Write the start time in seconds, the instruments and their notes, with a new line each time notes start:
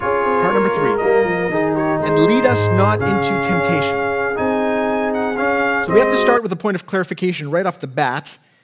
0.00 tuba C#4, trombone F4, horn G#4, trumpet C#5
0.25 tuba C4
0.51 tuba A#3, horn A#4
0.74 tuba G#3
0.97 tuba G3, trombone A#3, trumpet D#5
1.24 tuba F3
1.48 tuba D#3, trombone D#4, horn G#4
1.73 horn G4, trumpet C#5
1.99 tuba G#3, horn G#4, trumpet C5
2.48 tuba G#2
2.98 tuba C#3, trombone C#4, trumpet F5
3.49 tuba C#4
4.35 tuba C4, trombone D#4, trumpet G#5
5.13 trumpet F#5
5.37 trombone C#4, tuba C#4, trumpet F5
5.86 tuba G#3, trombone C4, trumpet D#5
6.13 horn F#4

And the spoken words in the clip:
part number three. And lead us not into temptation. So we have to start with a point of clarification right off the bat,